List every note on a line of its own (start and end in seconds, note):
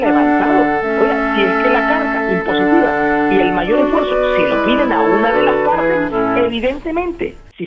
0.00 0.81 D4
0.00 0.42 D4
0.00 4.06 A4
0.00 0.82 F#5
0.42 0.81 D3
0.81 2.43 A3
0.81 2.45 C#4
0.81 2.44 E5
2.45 3.66 D3
2.45 3.66 D4
2.45 3.66 F#5
3.66 4.06 D4
3.66 4.47 F#4
3.66 4.87 D5
4.06 4.48 B3
4.06 4.87 B4
4.47 4.90 G#3
4.47 5.27 E4
4.87 5.30 A3
4.87 5.68 A4
4.87 5.26 C#5
5.26 5.71 D3
5.26 5.68 F#4
5.26 6.07 B4
5.70 6.10 E3
5.70 5.91 E4
5.70 6.10 G#4
5.92 6.09 D4
6.09 6.51 A2
6.09 6.50 C#4
6.09 6.51 E4
6.09 6.50 A4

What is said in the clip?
levantado Oiga, si es que la carga impositiva y el mayor esfuerzo se lo piden a una de las partes, evidentemente, si